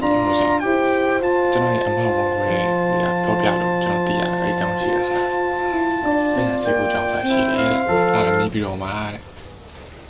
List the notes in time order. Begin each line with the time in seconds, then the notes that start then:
0.00 D4 F4 D5 A#5
0.59 E4 G4 C5 G5
1.20 F4 A5
2.47 F3
4.80 F4
5.70 E4
6.02 D4 D5
6.34 C4
6.64 A#3 G5
7.22 C4 E4 C5
7.57 F5
7.87 F3 A4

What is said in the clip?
ဟိုစားကျွန်တော်ရဲ့အမဝန်ခွဲတွေကပြောပြလို့ကျွန်တော်သိရတာအဲ့အကြောင်းရှိရဆိုတာဆေးရဆေးကူကြောင်းစာရှိတယ်တဲ့အဲ့ဒါနေပြီးတော့မှာတဲ့